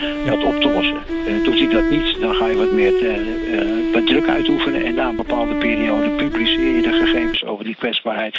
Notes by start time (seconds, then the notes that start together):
0.00 D4
1.08 E4
2.14 F#4
3.15 E4
5.26 D4
6.31 E4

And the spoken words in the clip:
ja. dat op te lossen. doet hij dat niet, dan ga je wat meer wat druk uitoefenen en na een bepaalde periode publiceer je de gegevens over die kwetsbaarheid